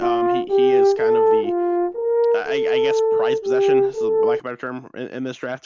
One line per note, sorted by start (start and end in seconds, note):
0.00 0.47 F4
0.48 0.97 G4
0.97 1.43 A4
1.43 1.92 F4
1.94 2.43 A#4
2.45 3.42 A4
3.42 3.91 G4
3.93 4.40 A4